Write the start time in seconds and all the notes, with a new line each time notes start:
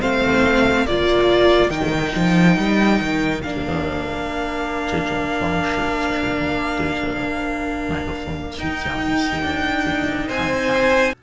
0.00 A3 C4 C5 F5
0.85 A#3 F4 A#4 D5
1.69 D#3 D#4 G5
2.15 F3
2.57 G3
3.00 D#3
3.41 A#3 D4 F5
8.57 D#4 G5
9.42 D4
10.27 C4 C5 G#5